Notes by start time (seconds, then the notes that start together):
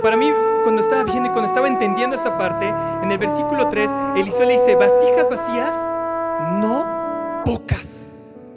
0.00 A4
1.07 F#4
2.12 E4
3.21 D4
3.73 C#4
4.27 B3
5.33 E4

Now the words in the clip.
Para mí, cuando estaba viendo y cuando estaba entendiendo esta parte, en el versículo 3, Eliseo le dice, vasijas vacías, no pocas.